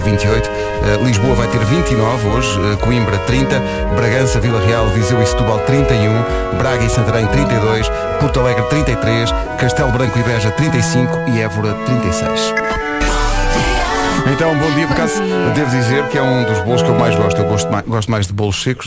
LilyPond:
<<
  \new Staff \with { instrumentName = "clarinet" } { \time 4/4 \tempo 4 = 108 c''4. cis''8 dis''2~ | dis''4 cis''2 b'4 | cis''4 dis''4 e''2 | dis''8. e''16 fis''16 e''8 fis''16 e''4 dis''4 |
e''4 fis''4 gis''2~ | gis''4 e''2 fis''4 | g''4 a''2 g''8 fis''8 | g''4 fis''4 e''2 | }
  \new Staff \with { instrumentName = "violin" } { \time 4/4 gis'2 ais'4 gis'4~ | gis'4 ais'2 gis'4 | fis'2 gis'4 fis'4~ | fis'4 b'8 ais'8 b'2~ |
b'8 ais'8 b'2.~ | b'4 cis''2 d''4~ | d''4 e''4 d''8. d'16 a'4 | b'4. a'8 gis'2 | }
  \new Staff \with { instrumentName = "trombone" } { \time 4/4 dis'2~ dis'8 cis'4. | c'4 e'4 dis'2 | cis'4 b2 cis'4 | b8 cis'8 dis'4 gis'4 fis'4 |
e'4 dis'4 e'2~ | e'2 a'2 | d'4 a'8 g'8 fis'4. e'8~ | e'4 dis'4 b2 | }
  \new Staff \with { instrumentName = "double bass" } { \time 4/4 gis2 g4 gis4~ | gis2 g4 gis4 | ais4 b4 gis4 ais4 | b4 g4 gis8 ais8 b4 |
cis'4 b4 e'4 e4~ | e4 a2 d'4 | b4 cis'4 d'4. cis'8 | b8 a8 b4 e2 | }
>>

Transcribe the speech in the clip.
28, Eh, Lisboa vai ter 29 hoje, eh, Coimbra 30, Bragança, Vila Real, Viseu e Setúbal 31, Braga e Santarém 32, Porto Alegre 33, Castelo Branco e Beja 35 e Évora 36. Então, bom dia, por acaso devo dizer que é um dos bolos que eu mais gosto. Eu gosto mais, gosto mais de bolos secos